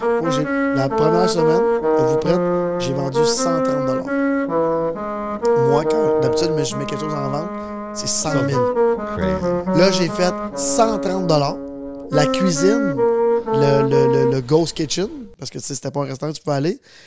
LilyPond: \new Staff \with { instrumentName = "bassoon" } { \time 4/4 \tempo 4 = 134 ais8 c'8 cis'4 a4 ais4 | dis4 f2 ais8 c'8~ | c'4 cis'4 e4 gis4 | ais4 dis2 gis4~ |
gis2~ gis8 cis'8 b8 ais8 | gis8 fis8 f8 fis4 gis4 cis8~ | cis2. c'4 | cis'4 ais4 a4 ais4 | }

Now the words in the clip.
Bon, j'ai la première semaine, êtes-vous prête? J'ai vendu 130 Moi, quand d'habitude, je mets quelque chose en vente, c'est 100 000 Crazy. Là, j'ai fait 130 La cuisine, le, le, le, le Ghost Kitchen, parce que c'était pas un restaurant que tu peux aller,